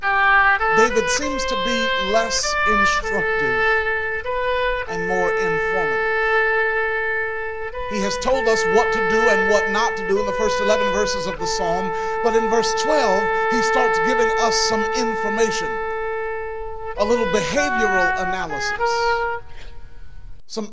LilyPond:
\new Staff \with { instrumentName = "oboe" } { \time 4/4 \tempo 4 = 99 g'4 a'8 b'8 c''2 | d''4 a'2 b'4 | a'1~ | a'8. b'4 a'2~ a'16~ |
a'8. b'2 a'4~ a'16~ | a'1~ | a'1 | b'4 fis'4. gis'8 ais'4 | }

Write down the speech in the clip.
David seems to be less instructive and more informative. He has told us what to do and what not to do in the first 11 verses of the psalm, but in verse 12, he starts giving us some information, a little behavioral analysis some